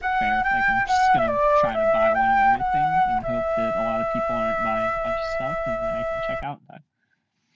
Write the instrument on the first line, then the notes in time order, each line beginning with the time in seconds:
flute
0.01 F#5
0.43 G5
0.86 F#5
1.18 E5
1.27 D5
1.73 E5
2.14 G5
2.57 F#5
3.22 E5